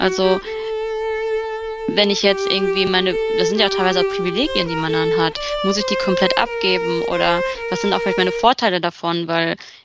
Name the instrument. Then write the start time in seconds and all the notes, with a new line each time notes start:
violin
0.00 F#4
0.21 G4
0.44 A4
2.21 G4
3.11 A4
3.55 G4
4.45 C5
4.65 A#4
4.87 A4
5.35 D5
5.78 C5
6.44 A#4
7.11 C5
7.55 A#4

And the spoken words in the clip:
Also wenn ich jetzt irgendwie meine, das sind ja teilweise auch Privilegien, die man dann hat, muss ich die komplett abgeben oder was sind auch vielleicht meine Vorteile davon, weil